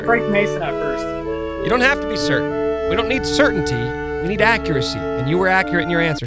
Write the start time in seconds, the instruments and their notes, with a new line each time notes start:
0.00 tuba D3, clarinet F#4 D5, viola A4
0.61 tuba G#3, clarinet E4 E5, viola B4
1.23 tuba A3, viola A4, clarinet C#5
1.57 tuba G3
1.83 tuba F#3, clarinet D4 D5
2.18 tuba D3
2.48 tuba A3, clarinet E5
2.79 clarinet C#4
3.10 tuba D3, clarinet D4 F#5
4.34 tuba A3, clarinet C#4 E5
5.56 clarinet D4 F5, tuba D4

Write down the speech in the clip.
Frank Mason at first. You don't have to be certain. We don't need certainty. We need accuracy. And you were accurate in your answer.